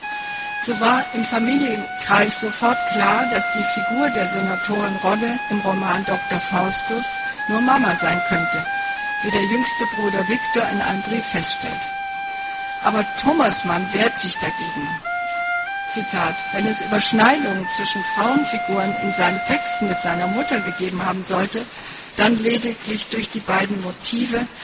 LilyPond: \new Staff \with { instrumentName = "trumpet" } { \time 4/4 \tempo 4 = 92 gis''4 fis''2. | f''2.~ f''16 gis''8.~ | gis''4~ gis''16 g''2 gis''8.~ | gis''16 f''4 g''8 gis''8 ais''4 a''8.~ |
a''16 g''2.~ g''8.~ | g''2 a''4 f''4 | g''2. a''4 | f''1 | }